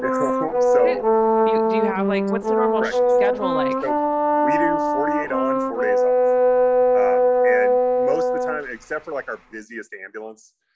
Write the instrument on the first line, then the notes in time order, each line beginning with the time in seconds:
trombone
0.00 C4
0.50 B3
0.99 A3
1.94 G3
2.41 A3
2.89 B3
3.37 C4
3.84 D4
5.29 C4
5.74 B3